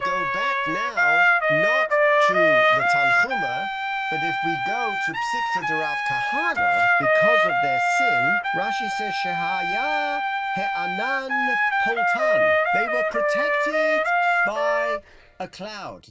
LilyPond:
\new Staff \with { instrumentName = "trumpet" } { \time 4/4 \tempo 4 = 128 cis''2 f''4 dis''4 | d''4 dis''4 f''4 g''4~ | g''2. ais''4 | gis''2 f''4 dis''4 |
f''2 g''2~ | g''1 | gis''4 g''8 f''8 dis''4 f''8 dis''8 | d''4~ d''16 dis''8. f''4 d''4 | }